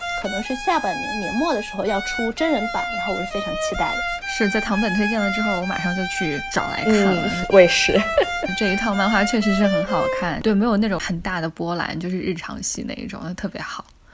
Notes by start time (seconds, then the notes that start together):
0.00 F5
0.24 F#5
0.44 G#5
1.85 F#5
2.37 F5
3.30 D#5
3.73 F5
4.21 G5
4.71 G#5
5.17 F5
5.61 G5
6.57 F5
7.50 G5
7.95 E5
8.22 F5
8.44 G5
8.92 F5
9.40 E5
9.63 D5
9.86 C5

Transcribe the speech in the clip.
可能是下半年年末的时候要出真人版，然后我是非常期待的。是在唐本推荐了之后，我马上就去找来看了。我也是，这一套漫画确实是很好看，对，没有那种很大的波澜，就是日常系那一种，特别好，